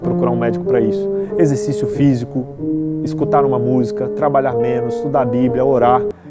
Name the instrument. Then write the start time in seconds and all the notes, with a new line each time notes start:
tuba
0.02 F3
0.64 G3
1.29 G#3
1.94 C#3
2.58 D#3
3.22 G#3
4.50 A#3
5.14 B3
5.47 A#3
5.81 G#3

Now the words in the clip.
procurar um médico para isso. Exercício físico, escutar uma música, trabalhar menos, estudar a Bíblia, orar